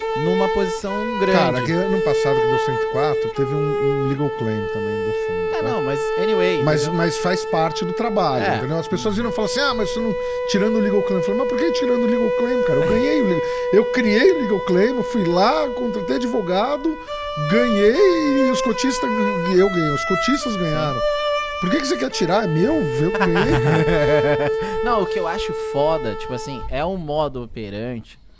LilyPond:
\new Staff \with { instrumentName = "violin" } { \time 4/4 \tempo 4 = 72 a'4 b'4 a'2 | gis'4 a'2.~ | a'2. b'4~ | b'1~ |
b'1~ | b'8 d''4 c''4 b'4 e''8~ | e''8 d''2 a'4.~ | a'1 | }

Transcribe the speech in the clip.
Numa posição grande. Cara, que ano passado que deu 104, teve um, um legal claim também do fundo. É, tá? não, mas anyway. Mas, entendeu? mas faz parte do trabalho, É. entendeu? As pessoas viram e falam assim: ah, mas você não. Tirando o legal claim. Eu falei, mas por que tirando o legal claim, cara? Eu ganhei o legal. Eu criei o legal claim, eu fui lá, contratei advogado, ganhei e os cotistas. Eu ganhei, os cotistas ganharam. Por que, que você quer tirar? É meu? Eu ganhei. Não, o que eu acho foda, tipo assim, é um modo operante